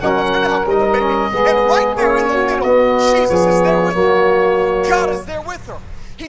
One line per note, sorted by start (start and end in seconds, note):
0.00 0.66 F#3
0.00 0.66 C#4
0.00 1.30 A#4
0.00 0.65 F#5
0.66 1.31 G3
0.66 0.99 D#4
0.66 1.96 D#5
0.99 1.31 C#4
1.30 1.96 G#3
1.30 1.96 B3
1.30 2.28 G#4
1.96 2.61 A#3
1.96 2.63 C#4
1.96 2.61 C#5
2.29 3.27 F#4
2.63 3.29 B3
2.63 3.92 B3
2.63 3.28 D#5
3.27 3.94 F3
3.27 3.93 G#4
3.27 5.24 C#5
3.92 5.25 F#3
3.92 5.23 A#3
3.92 5.25 F#4